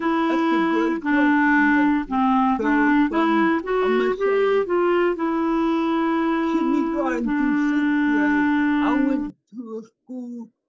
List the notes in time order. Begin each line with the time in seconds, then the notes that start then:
0.00 E4
1.02 D4
2.07 C4
2.60 D4
3.09 E4
3.63 F#4
4.17 G4
4.66 F4
5.15 E4
7.24 D4